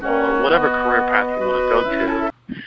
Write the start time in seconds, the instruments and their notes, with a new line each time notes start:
0.00 clarinet C#4, oboe F#4, flute C#5
0.06 bassoon A#3
0.47 bassoon B3, clarinet B3, flute D#5
1.37 clarinet F#4, oboe B4
1.83 bassoon C#4, clarinet E4, flute E5
2.06 oboe A4, flute G#5
2.19 flute E5